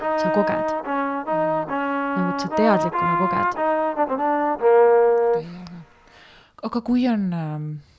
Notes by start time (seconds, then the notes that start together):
0.00 D#4
0.84 C#4
1.26 D#4
1.69 C#4
2.50 D#4
2.92 F4
3.56 D#4
3.96 D4
4.07 C4
4.17 D4
4.59 A#3